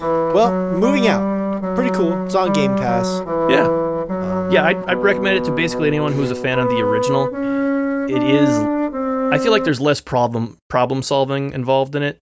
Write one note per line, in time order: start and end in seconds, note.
0.00 0.39 E3
0.42 0.80 F#3
0.80 1.60 G3
1.60 2.41 F#3
2.44 2.85 G3
2.85 3.24 F#3
3.24 4.05 E3
4.08 4.86 F#3
4.86 6.48 B2
6.51 7.30 B3
7.30 8.10 C#4
8.10 8.91 D4
8.91 9.70 C4